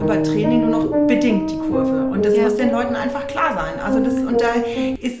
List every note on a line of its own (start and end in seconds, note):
0.00 0.41 D#3
0.43 0.86 D#4
0.91 1.28 D4
1.28 1.71 D#4
1.71 2.14 C4
2.17 2.59 G#3
2.59 3.87 C#4
3.87 4.30 C4
4.32 4.75 A#3
4.75 4.96 C4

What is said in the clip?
über Training nur noch bedingt die Kurve. Und das ja. muss den Leuten einfach klar sein. Also das, und da ist